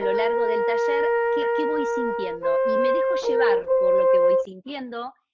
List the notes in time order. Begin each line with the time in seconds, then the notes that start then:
0.00 A#4
2.41 C5
3.23 A#4
3.67 C5